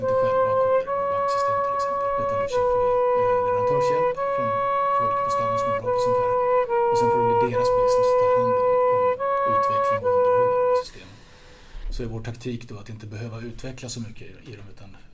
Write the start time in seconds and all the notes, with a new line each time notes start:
0.00 C5
0.83 C#5
2.49 B4
4.14 C#5
5.83 B4
6.66 A#4
7.51 B4
9.16 C#5
10.00 B4